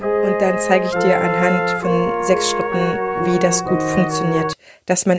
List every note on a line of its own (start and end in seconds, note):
0.00 0.92 G#3
0.00 0.91 G#4
0.00 1.81 C5
0.00 0.91 D#5
0.91 1.83 F3
0.91 1.81 A4
0.91 1.82 F5
1.81 2.27 A#3
1.81 2.71 F4
1.81 3.63 A#4
1.81 3.64 C#5
2.27 2.71 G#3
2.71 3.16 F#3
2.71 4.52 F#4
3.18 3.64 F3
3.63 4.53 D#3
3.63 4.08 C5
3.63 4.09 D#5
4.09 4.53 A#4
4.09 4.53 C#5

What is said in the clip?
und dann zeige ich dir anhand von sechs Schritten, wie das gut funktioniert, dass man